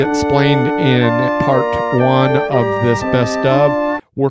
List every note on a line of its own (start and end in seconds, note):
0.00 1.00 D4
0.00 1.50 D4
0.00 1.00 A4
0.00 1.00 F#5
1.00 1.97 F4
1.00 2.99 D5
1.00 1.49 A5
1.49 2.25 A#3
1.49 1.99 A#5
1.97 2.47 D4
1.97 2.49 G5
2.26 2.49 A3
2.49 2.99 G3
2.49 3.49 G4
2.49 3.00 A#5
2.99 3.47 C4
2.99 3.49 D#5
2.99 4.00 A5
3.47 3.97 D4
3.47 3.99 F4
3.47 4.00 D5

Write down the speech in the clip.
explained in part one of this best of, we're